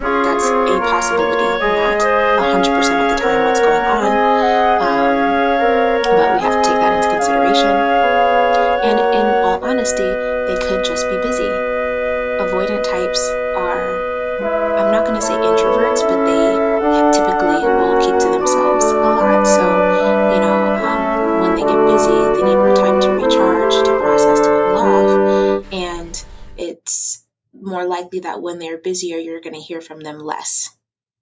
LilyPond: <<
  \new Staff \with { instrumentName = "flute" } { \time 4/4 \tempo 4 = 75 cis''2 dis''4 f''4 | fis''4 gis''8 fis''8 f''4. fis''8 | gis''4 f''2 fis''4 | dis''1~ |
dis''2 e''4 cis''4 | e''4 fis''2 d''4~ | d''4 e''2 d''4~ | d''4 c''2 b'4 | }
  \new Staff \with { instrumentName = "clarinet" } { \time 4/4 gis'4 ais'8 cis''4 c''8 cis''4~ | cis''4 dis''4 cis''2 | dis''4 cis''2. | b'1~ |
b'2. a'4~ | a'2 fis'2 | b'2 a'8 e'8 fis'4~ | fis'16 g'16 fis'8 e'8 g'8 a'4 g'4 | }
  \new Staff \with { instrumentName = "trombone" } { \time 4/4 f'2 gis'2 | ais'4 gis'2 ais'4 | gis'2. fis'4~ | fis'1~ |
fis'2 e'2~ | e'4 d'4 cis'4 d'4~ | d'2 cis'4 a4 | b4 c'8 e'8 d'2 | }
  \new Staff \with { instrumentName = "bassoon" } { \time 4/4 cis'8 c'8 ais4 gis4 cis'4 | c'8 ais8 c'4 cis'4 c'8 ais8 | c'4 cis'4 b4 ais4 | b1~ |
b2 gis4 a8 b8 | cis'4 d'4 ais4 b8 a8 | g8 fis8 g4 a4 d4 | g4 a4 d4 g4 | }
>>